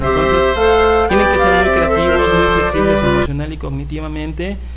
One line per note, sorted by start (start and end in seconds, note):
0.00 0.52 C4
0.00 0.56 G4
0.00 1.08 C5
0.00 0.55 E5
0.55 1.08 A3
0.55 1.10 A4
0.55 1.08 F5
1.08 1.63 B3
1.08 1.86 G4
1.08 1.90 D5
1.08 1.36 G5
1.38 1.63 F5
1.63 2.18 C4
1.63 2.17 E5
1.86 2.00 A4
1.94 2.72 C5
2.06 2.17 A#4
2.17 2.73 F3
2.17 2.72 A4
2.17 3.26 D5
2.72 3.26 G3
2.72 3.00 G4
2.72 3.26 B4
3.00 3.26 F4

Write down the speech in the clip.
Entonces, tienen que ser muy creativos, muy flexibles emocional y cognitivamente.